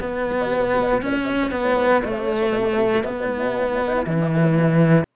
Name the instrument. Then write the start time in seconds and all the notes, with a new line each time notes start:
cello
0.00 B3
1.02 C#4
1.51 B3
2.04 A3
3.04 B3
4.06 E3